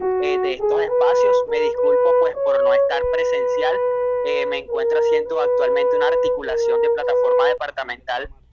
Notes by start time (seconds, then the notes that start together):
0.00 F#4
0.59 G#4
0.87 B4
1.48 A#4
1.74 B4
2.33 C#5
2.90 B4
4.68 A#4
5.25 B4
6.43 A#4
6.99 B4